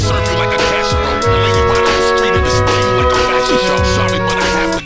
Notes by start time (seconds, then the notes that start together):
0.00 G#3 G#4 B4 E5
1.20 A#3 F#4 C#5
2.39 B3 D#5
3.01 B4
3.60 F#3 C#5
4.18 A#4
4.50 E4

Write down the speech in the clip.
serve you like a casserole. And lay you out on the street and display you like a fashion show. Sorry, but I have to